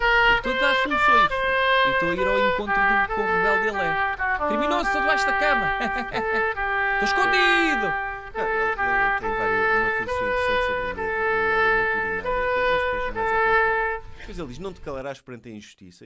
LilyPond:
\new Staff \with { instrumentName = "oboe" } { \time 4/4 \tempo 4 = 137 ais'4 c''4 d''4 c''4~ | c''4 b'4 g'4 a'4~ | a'8 g'4 fis'8 d'4 g'4~ | g'2 a'4 g'4~ |
g'2. a'4 | g'4 a'2 b'4~ | b'4 a'2. | b'2 a'2 | }